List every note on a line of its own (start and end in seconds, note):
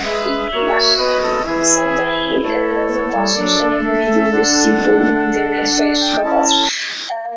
0.00 0.48 G#3
0.00 0.51 G#4
0.00 0.50 B4
0.00 0.97 E5
0.51 0.96 A#3
0.51 1.42 F#4
0.51 0.98 C#5
0.96 1.44 B3
0.96 1.21 B4
0.96 1.44 D#5
1.21 1.45 A4
1.42 2.41 E3
1.42 3.33 E4
1.42 2.41 G#4
1.42 2.39 E5
2.42 3.13 A3
2.42 6.69 A4
2.42 3.34 C#5
3.14 3.38 G3
3.34 3.61 F#3
3.34 4.08 D4
3.34 3.82 D5
3.61 3.82 D3
3.82 4.29 A3
3.82 4.31 E5
4.08 4.31 C#4
4.29 5.72 D3
4.29 6.21 D4
4.29 5.98 F#5
5.75 6.22 D4
6.00 6.23 G5
6.21 6.69 C#4
6.21 6.68 E4
6.21 6.69 A5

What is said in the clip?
E acho que só tem uh, vantagens em haver vídeos deste tipo na internet feitos por rapazes